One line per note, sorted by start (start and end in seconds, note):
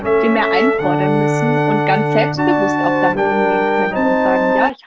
0.00 0.79 A3
0.00 0.78 C#4
0.00 2.36 A4
0.00 0.78 E5
0.78 2.35 D3
0.78 2.37 D4
0.78 2.34 F#5
2.35 3.12 D4
2.35 3.14 F#4
2.35 2.75 D5
2.35 3.15 A5
2.77 3.15 C5
3.13 3.91 G3
3.13 3.90 D4
3.13 3.92 A#4
3.13 3.94 G5
3.90 4.69 C4
3.90 4.68 D#4
3.90 4.69 C5
3.90 4.69 A5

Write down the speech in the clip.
viel mehr einfordern müssen und ganz selbstbewusst auch damit umgehen können und sagen, ja, ich